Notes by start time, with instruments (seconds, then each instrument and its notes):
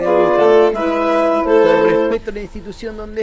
0.00 bassoon B3, saxophone F4, violin G#4, clarinet D5
0.37 bassoon A3, violin A4
0.72 bassoon G#3, saxophone E4, violin B4, clarinet E5
1.43 bassoon A3, violin A4, clarinet C5